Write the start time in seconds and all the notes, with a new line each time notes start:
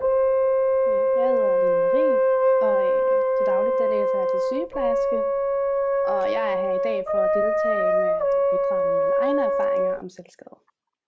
0.00 C5
4.72 C#5
7.06 D#5
8.20 C#5